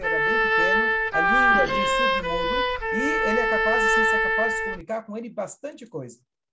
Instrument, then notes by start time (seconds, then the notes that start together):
oboe
0.02 A4
1.12 G4
1.67 C5
2.22 B4
2.80 A4